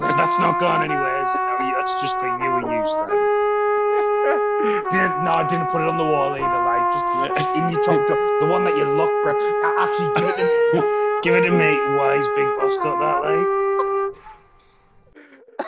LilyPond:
\new Staff \with { instrumentName = "trombone" } { \time 4/4 \tempo 4 = 136 f'2 fis'2~ | fis'4. f'8 dis'4 gis'4~ | gis'2. fis'4~ | fis'2~ fis'8 f'4.~ |
f'8 fis'4 gis'2~ gis'8~ | gis'2.~ gis'8 ais'8~ | ais'8 gis'4 ais'8 gis'2~ | gis'8 g'8 f'4 g'2 | }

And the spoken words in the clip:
That's not gone anywhere, is it? No, you- that's just for you and you, Stan. didn't no, I didn't put it on the wall either. Like just, Yeah. just in your top drawer, the one that you lock, bro. Actually, give it to me. Give it to me. Why's Big Boss got that like?